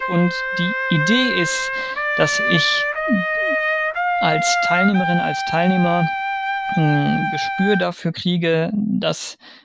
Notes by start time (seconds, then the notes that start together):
0.00 C5
1.94 D5
2.95 D#5
3.94 F5
4.93 G5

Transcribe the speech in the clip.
Und die Idee ist, dass ich als Teilnehmerin, als Teilnehmer ein Gespür dafür kriege, dass